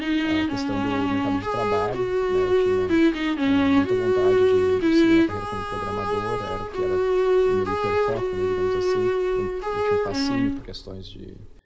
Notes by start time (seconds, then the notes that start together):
0.00 D#4
0.48 C#4
1.42 G#4
1.94 F#4
2.89 E4
3.14 D#4
3.36 C#4
3.84 F#4
4.81 E4
5.28 G#4
6.74 F#4
7.66 G#4
8.16 F#4
9.62 G#4
10.10 C#4